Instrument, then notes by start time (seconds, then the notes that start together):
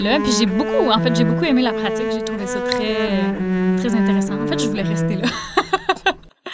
cello
0.00 G#3
0.48 A3
0.95 E3
1.45 A3
2.39 B3
2.87 A3
3.10 G3
3.38 F#3
3.86 G3
4.27 D3
4.81 E3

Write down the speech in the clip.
là. Puis j'ai beaucoup, en fait, j'ai beaucoup aimé la pratique. J'ai trouvé ça très, très intéressant. En fait, je voulais rester là.